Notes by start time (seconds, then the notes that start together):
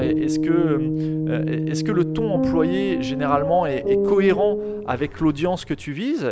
0.00 D#3
2.33 C4
3.32 C#4
3.83 G3
4.33 G#3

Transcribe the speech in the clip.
Est-ce que, est que le ton employé généralement est, est cohérent avec l'audience que tu vises?